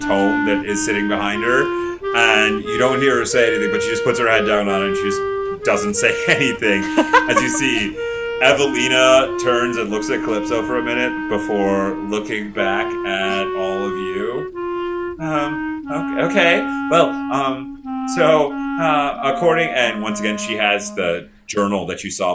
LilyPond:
\new Staff \with { instrumentName = "clarinet" } { \time 4/4 \tempo 4 = 91 d'4 dis'4 f'4 g'4 | gis'4 ais'4. gis'8 g'4~ | g'8 gis'8 ais'4 dis'2 | ais'4 dis'4 f'4 dis'4~ |
dis'2. f'4 | fis'2 f'4 dis'4 | cis'2. c'4 | cis'4 ais4 gis2 | }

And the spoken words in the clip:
tome that is sitting behind her. And you don't hear her say anything, but she just puts her head down on it and she just doesn't say anything. As you see, Evelina turns and looks at Calypso for a minute before looking back at all of you. Um, okay, okay. Well, um, so, uh, according, and once again, she has the journal that you saw